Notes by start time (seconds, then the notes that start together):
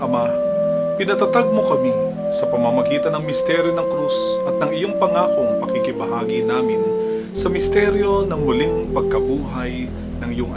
0.00 D5
1.05 C5
2.15 D5
3.22 C5
4.85 D5
5.65 C5
5.93 A#4
6.17 A4
7.32 G4
8.33 A4
8.87 G4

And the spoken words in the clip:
Ama, pinatatag mo kami sa pamamagitan ng misteryo ng krus at ng iyong pangakong pakikibahagi namin sa misteryo ng muling pagkabuhay ng iyong